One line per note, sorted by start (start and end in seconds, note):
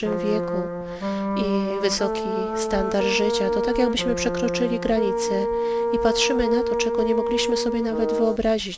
0.04 1.00 F3
1.00 1.97 G3
1.97 2.96 A3
2.97 3.95 A#3
3.97 4.94 F3
4.94 7.89 A#3
7.89 8.37 D#3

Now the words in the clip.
wieku i wysoki standard życia. To tak jakbyśmy przekroczyli granice i patrzymy na to, czego nie mogliśmy sobie nawet wyobrazić